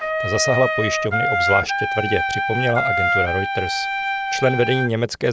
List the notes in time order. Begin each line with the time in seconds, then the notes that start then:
0.00 D#5
1.10 F5
1.68 G5
2.75 F5
3.26 G5